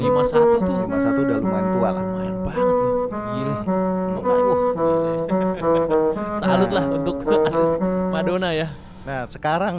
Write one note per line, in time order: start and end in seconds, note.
0.00 0.28 B3
0.32 0.59 A#3
0.59 0.87 F#3
0.87 1.42 C#4
1.42 2.52 F#3
2.52 3.08 B3
3.10 3.65 G#3
3.65 4.20 F#3
4.22 4.74 B3
4.74 5.28 E3
5.28 5.56 F#3
5.60 5.87 E3
5.87 6.14 D#3
6.14 6.42 G#3
6.42 6.68 F#3
6.68 7.24 C#3
7.25 7.50 D#3
7.50 7.78 E3
7.79 8.34 F#3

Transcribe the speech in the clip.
51 tuh 51 udah lumayan tua lah. lumayan banget loh. Gile. Hmm. Makanya wah, gile. Salut Nah. lah untuk artis Madonna ya. Nah sekarang